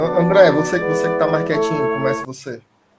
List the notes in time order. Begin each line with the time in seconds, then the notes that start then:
0.00 B3 D4 F#4 D5
0.77 G#3 B3 E4
1.49 A3 C#5